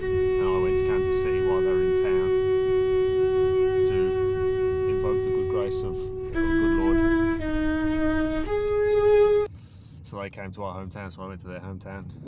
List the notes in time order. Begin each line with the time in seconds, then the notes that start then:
0.00 F#4
6.34 E4
7.39 D#4
8.46 G#4